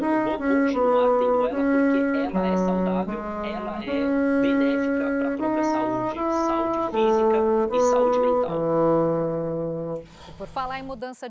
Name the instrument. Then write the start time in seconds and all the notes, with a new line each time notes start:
bassoon
0.00 D#4
0.38 C#4
0.73 B3
1.50 C#4
2.33 F#3
3.06 G#3
3.85 C#4
5.38 D#4
6.15 E4
6.91 A3
7.69 B3
8.47 E3